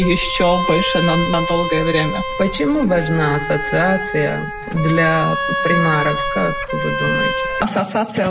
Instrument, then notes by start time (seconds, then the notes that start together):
oboe
0.01 C5
2.87 G#4
4.75 C#5
6.68 C5